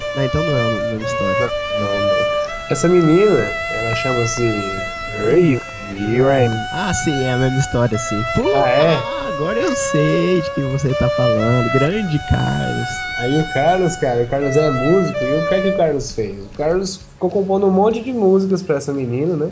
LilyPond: \new Staff \with { instrumentName = "violin" } { \time 4/4 \tempo 4 = 121 d''2 cis''4 d''4~ | d''4 e''2.~ | e''1 | fis''1 |
e''4 d''4 cis''2~ | cis''2 d''4 e''4 | fis''1~ | fis''4 e''4. d''4. | }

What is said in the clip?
Não, então não é a mesma história. Não, não, não. Essa menina, ela chama-se. Ah, sim, é a mesma história, sim. Pô, Ah, é? ah, agora eu sei de que você tá falando. Grande Carlos. Aí o Carlos, cara, o Carlos é músico, e o que é que o Carlos fez? O Carlos ficou compondo um monte de músicas pra essa menina, né?